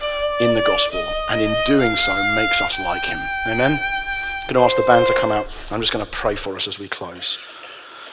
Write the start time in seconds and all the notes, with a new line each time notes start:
0.00 D5
0.91 D#5
1.79 F5
2.71 G5
4.55 C5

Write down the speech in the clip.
in the gospel, and in doing so makes us like him. Amen? I'm going to ask the band to come out. I'm just going to pray for us as we close.